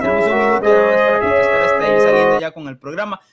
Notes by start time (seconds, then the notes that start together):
0.00 C#4 E4 G#4 E5
0.30 F#4 A#4
0.60 G#3 G#4 C5 D#5
1.21 C#4 C#5 E5
1.80 G#3 C5 D#5
2.10 F#4